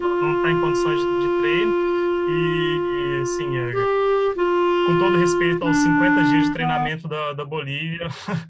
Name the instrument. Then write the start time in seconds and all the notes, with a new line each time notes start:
clarinet
0.00 F4
3.72 G4
4.35 F4
5.61 D4
6.57 B3